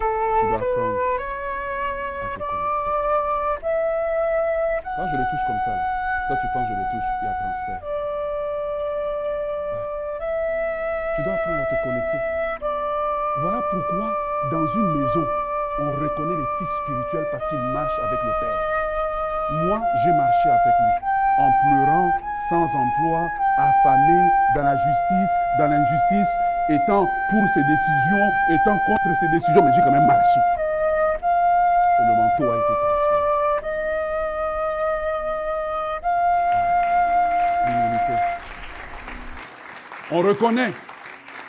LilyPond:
\new Staff \with { instrumentName = "flute" } { \time 4/4 \tempo 4 = 50 a'8 b'8 cis''4 d''4 e''4 | fis''2~ fis''8 d''4.~ | d''8 e''2 d''4.~ | d''2~ d''8 dis''4.~ |
dis''8 f''4 g''4 gis''4 g''8~ | g''8 f''2 g''4.~ | g''8 f''4 dis''8 f''4 d''4 | dis''2 f''2 | }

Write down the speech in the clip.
Tu dois apprendre à te connecter. Quand je le touche comme ça, là, toi tu penses que je le touche, il y a transfert. Tu dois apprendre à te connecter. Voilà pourquoi dans une maison, on reconnaît les fils spirituels parce qu'ils marchent avec le Père. Moi, j'ai marché avec lui, en pleurant, sans emploi, affamé, dans la justice, dans l'injustice, étant pour ses décisions, étant contre ses décisions, mais j'ai quand même marché et le manteau a été transféré. On reconnaît,